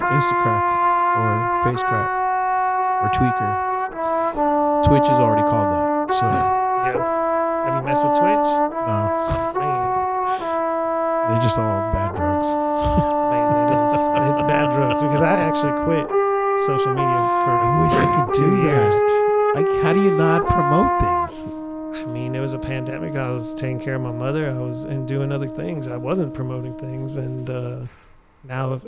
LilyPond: \new Staff \with { instrumentName = "trombone" } { \time 4/4 \tempo 4 = 69 f'2 fis'2~ | fis'8 e'8 d'2 fis'4 | e'4 d'4 e'4 fis'4 | e'2 d'2~ |
d'2~ d'8 g'4 f'8~ | f'4 g'8 gis'4 g'4 f'8~ | f'8 dis'2.~ dis'8~ | dis'1 | }